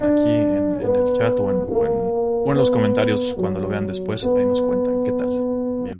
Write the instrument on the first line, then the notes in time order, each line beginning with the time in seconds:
tuba
0.00 D4
0.82 B3
1.70 A#3
2.54 B3
3.36 F#3
4.23 B3